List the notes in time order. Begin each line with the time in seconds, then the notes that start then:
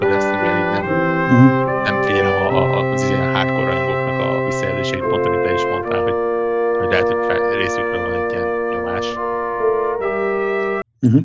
0.00 G3 D4 G4 B4
0.40 F3
0.82 E3 C4 C5
1.27 C3
1.66 G3 D5
2.10 B3
2.49 C3 C4 E5
5.00 A3 F4 C5
5.83 A#3 D5
9.15 F4 A#4
9.58 A3
9.99 G3 G4 E5